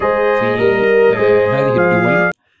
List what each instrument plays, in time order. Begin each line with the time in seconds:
0.00 tuba G#3, trombone G#4, horn C5, trumpet D#5
0.58 tuba G3, trombone A#4, horn A#4
1.15 tuba G#3, trombone G#4, horn C5
1.74 tuba F3, trumpet F5
2.03 horn D5